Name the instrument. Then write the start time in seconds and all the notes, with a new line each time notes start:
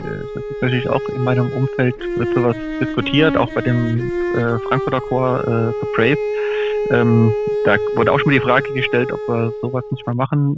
viola
0.00 G#4
1.99 F4
2.49 D#4
2.99 C#4
3.46 D#4
3.98 F4
4.48 G4
4.95 G#4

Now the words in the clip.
das ist natürlich auch in meinem Umfeld, wird sowas diskutiert, auch bei dem äh, Frankfurter Chor äh, The Praise. Ähm, da wurde auch schon mal die Frage gestellt, ob wir sowas nicht mal machen